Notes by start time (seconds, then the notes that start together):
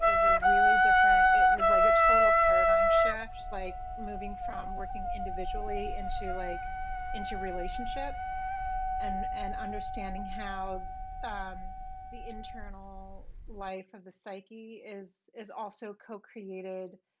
0.00 E5
0.41 F#5
1.58 E5
3.13 F#5